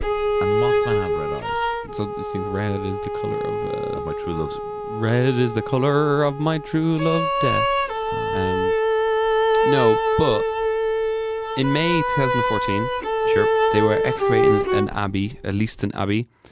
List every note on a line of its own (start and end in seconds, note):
0.02 1.41 G#4
1.41 1.86 A#4
1.86 6.98 G#4
6.98 7.88 C#5
7.88 11.60 A4
11.62 13.02 B4
13.03 14.18 A4
14.18 14.65 G4
14.66 14.89 F#4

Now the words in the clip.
and the Mothman had red eyes. So you think red is the color of uh, Of my true love's. red is the color of my true love's death. Um, no, but in May 2014, Sure. they were excavating an abbey, at least an abbey,